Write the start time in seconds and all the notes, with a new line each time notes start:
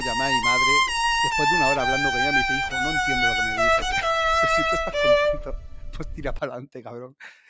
0.00 A#5
0.42 C6
0.88 A#5
1.31 A5
1.79 G5
2.70 F#5
3.57 E5
3.81 F#5
3.92 G5
4.02 E5
4.93 D5